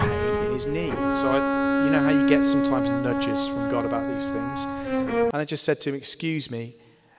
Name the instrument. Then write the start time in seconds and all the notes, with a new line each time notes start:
double bass
0.00 G#3
0.93 C#4
4.84 C4
5.08 A#3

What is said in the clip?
pain in his knee. So I, you know how you get sometimes nudges from God about these things? And I just said to him, Excuse me,